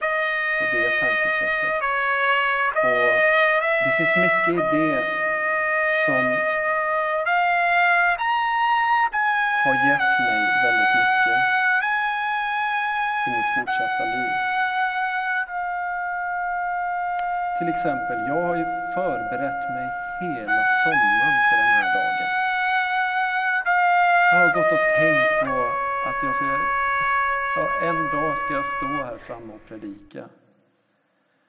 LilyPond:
\new Staff \with { instrumentName = "trumpet" } { \time 4/4 \tempo 4 = 66 dis''2 cis''4 dis''4 | e''4 dis''2. | f''4 ais''4 gis''4 fis''4~ | fis''4 gis''2 fis''4~ |
fis''4 f''2.~ | f''2~ f''8 fis''8 gis''4 | fis''2 f''4 dis''4 | cis''1 | }